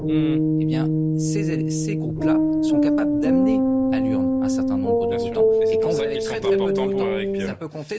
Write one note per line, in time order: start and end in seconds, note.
0.00 2.14 D#3
2.19 2.69 D#4
2.69 3.22 D4
3.23 4.84 C4
4.84 5.34 A#3
5.34 6.41 A3
6.42 7.49 G3